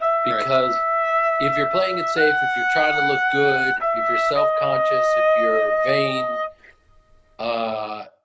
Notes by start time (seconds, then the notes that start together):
0.00 E5
2.16 F#5
3.80 E5
4.35 D#5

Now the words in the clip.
because if you're playing it safe, if you're trying to look good, if you're self-conscious, if you're vain, uh,